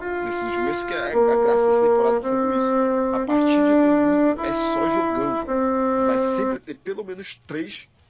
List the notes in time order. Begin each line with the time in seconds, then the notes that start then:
0.00 F4
1.12 A#3
2.22 C4
3.27 D4
4.36 E4
5.46 C4